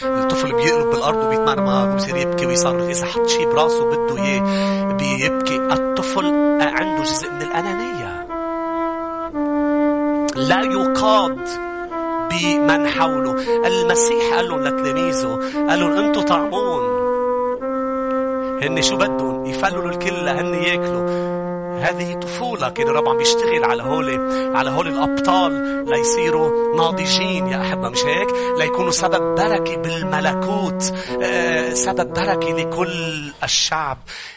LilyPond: \new Staff \with { instrumentName = "bassoon" } { \time 4/4 \tempo 4 = 58 c'8 ais8 a8 g8 f4 ais4 | g4 c'4 d'8 dis'8 f'4 | e'4 d'4 c'4 f'8 e'8 | d'8 c'8 ais4 c'4 d'4 |
b4 c'4 c4 f4~ | f2 ais4 c'4 | cis'4 ais4 fis4 b4 | e4 fis4 b,4 e4 | }